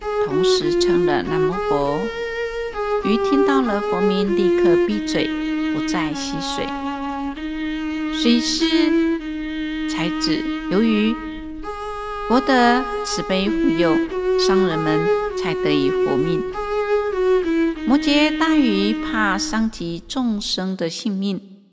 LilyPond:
\new Staff \with { instrumentName = "viola" } { \time 4/4 \tempo 4 = 98 gis'8 fis'8 f'4 fis'8 gis'8 ais'4~ | ais'8 gis'8 g'4 gis'4 f'4 | dis'2 cis'2 | dis'2 e'4 dis'4~ |
dis'2. gis'4~ | gis'2 e'4 fis'4 | gis'4 fis'2 gis'4 | fis'8 e'8 dis'2. | }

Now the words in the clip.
同时称了南无佛。鱼听到了佛名，立刻闭嘴，不再吸水。水是才子，由于佛得慈悲护佑，商人们才得以活命。摩羯大鱼怕伤及众生的性命，